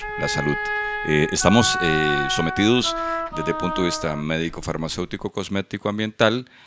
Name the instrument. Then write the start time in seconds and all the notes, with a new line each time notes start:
oboe
0.00 G#4
1.39 F#4
2.82 E4
3.29 D#4